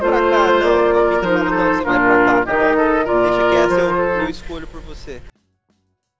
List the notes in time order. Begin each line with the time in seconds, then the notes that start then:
0.00 A3 F4 C5
0.61 A#3 D5
0.95 A#4
1.21 F3 D#4 C5
1.50 A4
1.83 A#2 D4 F4 A#4
2.45 D#3 D#4 G4 D#5
2.76 A4
3.04 A#2 F4 A#4 D5
3.69 F3 C5
3.97 A4
4.14 D#4